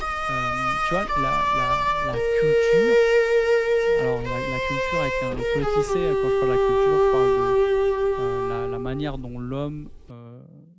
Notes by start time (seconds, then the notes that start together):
0.00 D#5
1.08 D5
2.13 A#4
4.25 C5
5.39 A#4
5.62 G#4
5.87 G4